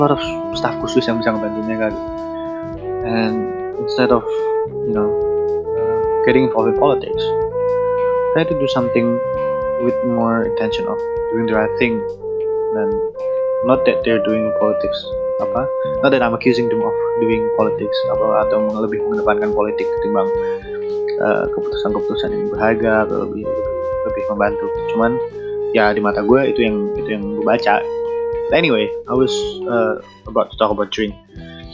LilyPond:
\new Staff \with { instrumentName = "horn" } { \time 4/4 \tempo 4 = 64 e'2. fis'4 | gis'8 a'8 gis'4 a'4 g'8 a'8 | b'4 c''2 ais'4~ | ais'4 a'4 c''4 d''4 |
c''4. ais'4. c''4 | gis'4 ais'4 gis'2~ | gis'4 c''4 ais'4 gis'4~ | gis'4 ais'2 gis'8 fis'8 | }